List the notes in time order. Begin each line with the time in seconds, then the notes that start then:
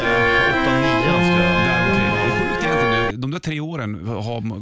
0.00 A#3 F4 C#5 G5
0.51 C4 E4 C5
0.81 G#5
1.02 F3 F4
1.82 G3
2.08 G#3
2.60 A#3 C#5 G5